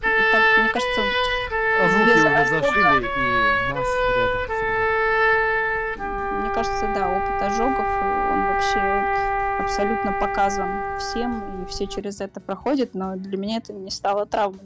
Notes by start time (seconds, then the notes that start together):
0.02 A4
0.75 B4
1.50 A4
2.63 D5
3.02 C#5
3.74 B4
4.48 A4
5.98 G4